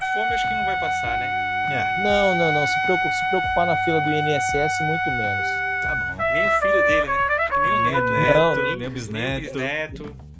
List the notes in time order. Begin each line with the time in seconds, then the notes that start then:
0.00 F#5
6.18 E5
6.60 D5
7.06 C#5
7.29 D5
7.38 E5
7.50 C#5
7.92 B4